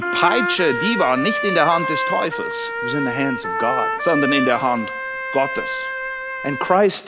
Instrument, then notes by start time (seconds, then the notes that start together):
trumpet
0.01 F4
0.57 A#4
1.15 D5
1.70 C5
2.30 A#4
3.43 A4
3.98 D5
4.53 C5